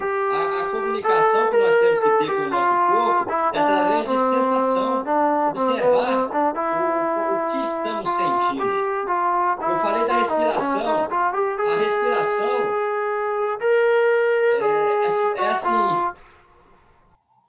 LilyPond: \new Staff \with { instrumentName = "trombone" } { \time 4/4 \tempo 4 = 119 g'2 a'4 ais'4 | a'8 g'8 f'4. e'8 d'4 | c'2 d'4 c'8 b8 | c'8 d'8 e'2. |
f'4 g'4 f'4 e'4 | f'8 dis'8 cis'8 dis'8 f'8 g'8 gis'4~ | gis'2. ais'4~ | ais'4 gis'4. fis'8 f'4 | }